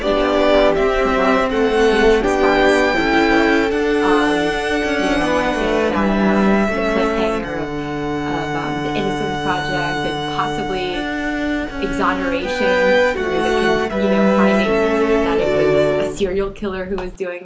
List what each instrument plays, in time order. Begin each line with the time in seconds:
0.00 cello B3, viola D4, violin G4 D5
0.75 viola C4, cello C4, violin E5
1.50 cello A3, violin A4 F#5
2.22 cello B3, viola D4, violin G4 G5
2.94 cello C#4, viola E4, violin A4
3.71 cello D4, viola D4, violin F#5
4.84 cello C#4
5.21 cello B3, violin B4
5.55 cello A3
5.94 cello G3, violin E5
6.68 cello A3, viola C#4, violin A4
7.43 cello D3, viola D4, violin F#5
10.93 cello D4
11.70 cello C#4
12.41 cello B3, violin B4 G5
13.14 cello A3, violin F#4 F#5
13.89 cello G3, violin B4 E5
14.62 cello A3, viola C#4, violin A4
15.38 cello D3, viola F#4, violin D5